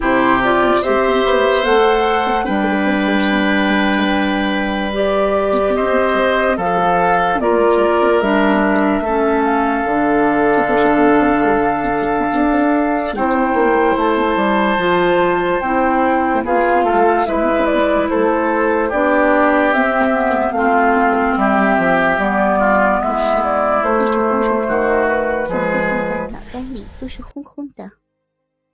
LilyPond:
<<
  \new Staff \with { instrumentName = "flute" } { \time 4/4 \tempo 4 = 73 c''8 d''8 e''4 fis''4 g''4~ | g''2 d''4 dis''4 | f''4 d''4 e''4. f''8~ | f''1 |
g''4 a''2 g''4 | f''4 e''8 d''8 c''4 d''4 | e''4 f''4 e''4 d''4 | e''8 d''8 c''4. b'4. | }
  \new Staff \with { instrumentName = "oboe" } { \time 4/4 g'4 c''2 b'4~ | b'2. c''4 | a'4 ais'2 a'4~ | a'1 |
c''1 | gis'8 a'8 b'4 a'4 g'4~ | g'4 f'4 g'4. f'8 | e'2 fis'4 gis'4 | }
  \new Staff \with { instrumentName = "clarinet" } { \time 4/4 e'8 f'8 g'4 a'4 d'4~ | d'2 g'2 | a'4 f'4 d'4 cis'4 | d'1 |
e'2 f'4 e'4 | f'4 e'2 d'4 | c'8 b8 c'2 b4~ | b4 a2 gis4 | }
  \new Staff \with { instrumentName = "bassoon" } { \time 4/4 c4 c'8 b8 a4 g4~ | g2. c'4 | f4 ais4 g4 a4 | d2. d'4 |
c'8 ais8 a8 g8 f4 c'4 | b8 a8 gis4 a4 b4 | c'4 a4 g8 f8 g4 | gis4 a4 dis4 f4 | }
>>